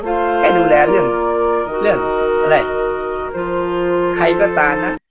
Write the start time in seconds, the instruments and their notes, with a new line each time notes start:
0.00 bassoon A3, clarinet F4, oboe C5, flute F5
0.85 bassoon A#3, oboe A#4, flute D5
1.65 bassoon D#3, clarinet F#4, flute D#5
3.32 bassoon F3, clarinet F4, flute C5
4.15 oboe A4
4.57 clarinet D#4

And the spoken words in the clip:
แค่ดูแลเรื่องเรื่องอะไรใครก็ตามนะ